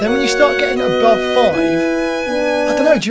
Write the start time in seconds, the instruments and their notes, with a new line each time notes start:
0.00 tuba A#3, horn F#4, clarinet C#5, violin F#5
0.75 tuba B3, clarinet B4, violin D#5
1.51 horn E4, tuba E4, violin G#5
2.26 tuba B3, horn D4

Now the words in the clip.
Then when you start getting above five I don't know. Do